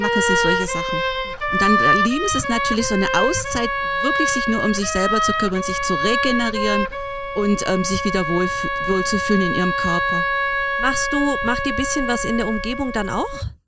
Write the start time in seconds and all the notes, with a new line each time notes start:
0.00 A#4
0.67 C5
1.40 D5
2.09 D#5
2.42 C#5
2.77 C5
3.43 C#5
4.81 D#5
5.54 C#5
6.53 C5
6.91 C#5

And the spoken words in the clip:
machen sie solche Sachen. Und dann lieben sie es natürlich, so eine Auszeit, wirklich sich nur um sich selber zu kümmern, sich zu regenerieren und ähm, sich wieder wohl, wohl zu fühlen in ihrem Körper. Machst du, macht ihr ein bisschen was in der Umgebung dann auch